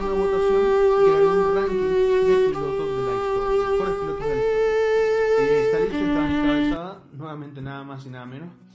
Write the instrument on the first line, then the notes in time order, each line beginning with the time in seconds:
viola
0.00 G4
1.67 F#4
2.54 G4
4.20 A4
5.91 D4